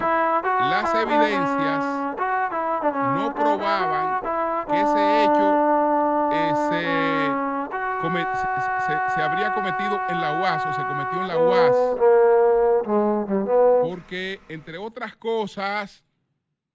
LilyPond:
\new Staff \with { instrumentName = "trombone" } { \time 4/4 \tempo 4 = 138 e'4 fis'4 e'8 d'8 cis'4~ | cis'4 fis'8. e'8. d'16 cis'4 d'16~ | d'16 e'8 fis'4 e'4 d'4~ d'16~ | d'2.~ d'8. cis'16~ |
cis'4.~ cis'16 fis'2~ fis'16~ | fis'1~ | fis'2 b4. ais8~ | ais4. gis4 g8 b4 | }